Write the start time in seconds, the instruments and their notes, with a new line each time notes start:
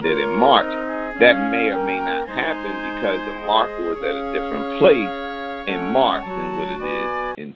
0.00 bassoon A#3, clarinet F4, oboe A#4, flute C#5
0.54 bassoon C4, clarinet D#4, flute D#5
0.86 oboe G#4
1.11 clarinet C#4, bassoon C#4
1.18 flute F5
1.71 bassoon A#3, oboe A#4, flute G5
2.24 bassoon G#3, clarinet D#4, oboe C5, flute G#5
3.37 clarinet G#4, flute D#5
3.94 bassoon C#4, oboe C#5, flute F5
5.66 bassoon A3, clarinet C#4, flute F#5
5.94 bassoon G#3
6.21 bassoon F#3, clarinet F#4, flute A5
6.78 bassoon B3, oboe D5, flute G#5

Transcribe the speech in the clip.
did in March, that may or may not happen because the market was at a different place in March than what it is in